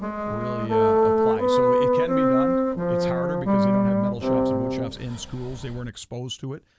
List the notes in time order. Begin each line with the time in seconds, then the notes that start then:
0.00 G#3
0.68 A3
1.38 B3
2.06 C4
2.76 F3
3.44 G3
4.19 C3